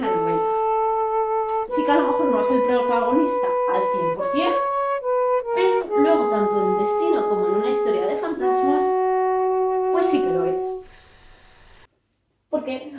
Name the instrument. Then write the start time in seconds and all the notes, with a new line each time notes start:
saxophone
0.00 A4
1.68 B4
4.17 C#5
5.00 B4
5.41 A#4
5.86 G#4
8.35 F#4